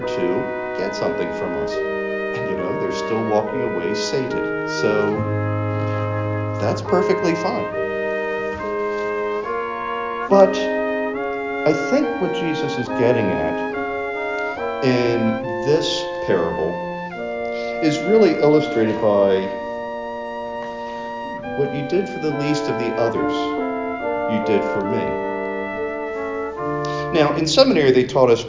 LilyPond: <<
  \new Staff \with { instrumentName = "trumpet" } { \time 4/4 \tempo 4 = 70 b'2 dis''4 cis''4 | b'4 ais'4 gis'2 | c''4 dis''4 c''4 cis''4 | dis''4 f''4 g''4 gis''4 |
f''4 g''4 a''2 | f''2 ais''2~ | ais''4 g''2 f''4~ | f''4 e''2 d''4 | }
  \new Staff \with { instrumentName = "horn" } { \time 4/4 fis'4 gis'4 ais'2~ | ais'8 gis'4 g'8 dis'2 | gis'4 ais'4 gis'4 ais'4 | gis'2 ais'4 gis'4~ |
gis'4 cis''8 c''2~ c''8 | d''1~ | d''2 a'2 | d''8 c''8 ais'4 a'2 | }
  \new Staff \with { instrumentName = "trombone" } { \time 4/4 dis'1~ | dis'2 c'2 | dis'2. f'4 | dis'4 cis'2 dis'4 |
cis'8 dis'8 e'4 f'2~ | f'1~ | f'2 e'4 f'8 e'8 | d'2~ d'8 cis'8 f'4 | }
  \new Staff \with { instrumentName = "tuba" } { \time 4/4 b4 gis4 g2 | gis4 dis4 gis,2 | gis4 g4 gis4 ais4 | c'4 cis'4 ais4 c'4 |
cis'4 ais8 c'8 f'4 f4 | ais1~ | ais4 b4 cis'4 d'8 c'8 | ais8 a8 g4 a4 d4 | }
>>